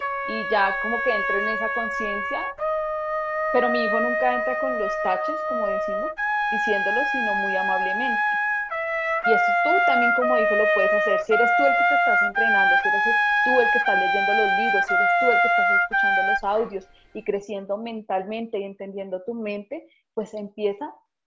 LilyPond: \new Staff \with { instrumentName = "trumpet" } { \time 4/4 \tempo 4 = 117 cis''1~ | cis''4 dis''2.~ | dis''1 | gis''1~ |
gis''4 e''4 f''2 | dis''2 f''2 | g''4 gis''2 g''4~ | g''4 f''2 g''4 | }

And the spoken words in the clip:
Y ya como que entro en esa conciencia pero mi hijo nunca entra con los taches, como decimos, diciéndolo, sino muy amablemente. Y eso tú también como hijo lo puedes hacer. Si eres tú el que te estás entrenando, si eres tú el que estás leyendo los libros, si eres tú el que estás escuchando los audios y creciendo mentalmente y entendiendo tu mente, pues empieza